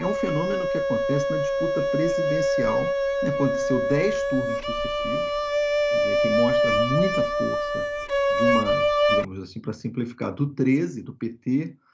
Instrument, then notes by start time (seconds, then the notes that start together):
violin
0.00 C#5
4.62 D5
8.09 C#5
8.65 D5